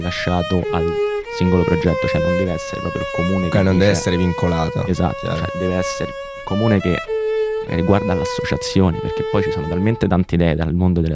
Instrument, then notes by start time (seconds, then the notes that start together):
violin
0.00 D#5
0.63 G#4
1.25 A#4
1.85 C5
2.45 C#5
3.69 B4
4.94 C#5
6.47 D5
6.79 E5
7.07 A4
7.67 B4
8.89 A4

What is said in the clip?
lasciato al singolo progetto, cioè non deve essere proprio il comune che... non dice... deve essere vincolato. Esatto, cioè deve essere il comune che magari guarda le associazioni, perché poi ci sono talmente tante idee dal mondo delle